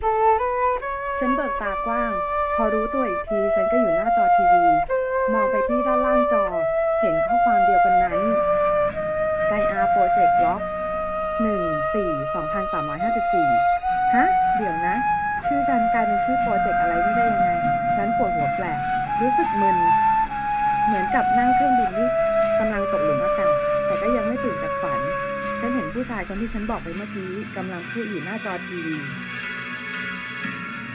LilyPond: \new Staff \with { instrumentName = "flute" } { \time 4/4 \tempo 4 = 74 a'8 b'8 cis''4 d''2 | e''4 f''4 c''4 d''4 | e''4 f''4 d''4 dis''4 | f''4 dis''2. |
f''4 fis''4 gis''4 f''4~ | f''2. fis''8 gis''8 | a''4 gis''4 fis''4 e''4 | d''2 cis''2 | }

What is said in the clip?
ฉันเบิกตากว้างพอรู้ตัวอีกที ฉันก็อยู่หน้าจอทีวีมองไปที่ด้านล่างจอเห็นข้อความเดียวกันนั้นไกอาโปรเจกต์ล็อก 1 4 2354ฮะ เดี๋ยวนะชื่อฉันกลายเป็นชื่อโปรเจกต์อะไรนี่ได้ยังไงฉันปวดหัวแปลกรู้สึกมึนเหมือนกับนั่งเครื่องบินที่กำลังตกหลุมอากาศแต่ก็ยังไม่ตื่นจากฝันฉันเห็นผู้ชายคนที่ฉันบอกไปเมื่อกี้กำลังพูดอยู่หน้าจอทีวี